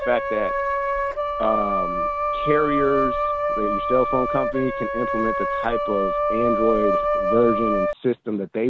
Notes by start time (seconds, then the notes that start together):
0.00 C#5
1.15 D5
4.52 C#5
5.67 D5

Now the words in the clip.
fact that um, carriers your cell phone company can implement the type of Android version and system that they